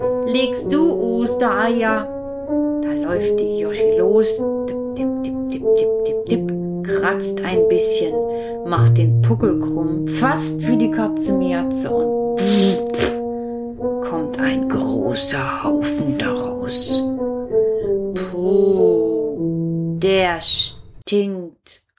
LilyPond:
\new Staff \with { instrumentName = "tuba" } { \time 4/4 \tempo 4 = 96 b4 fis4 b4 cis'4 | d'4 gis4 a4 b4 | c'4 a4 f4 g4 | a4 ais4 ais,4 dis4~ |
dis4 dis'4 c'4 ais4~ | ais2 b4 c'4 | cis'4 d'4 b4 c'8 b8 | a8 g8 fis8 gis8 a4 e4 | }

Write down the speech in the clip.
legst du Ostereier? Da läuft die Yoshi los, dip, dip, dip, dip, dip, dip, dip, kratzt ein bisschen, macht den Puckel krumm, fast wie die Katze Miatze und pff, kommt ein großer Haufen daraus. Puh, der stinkt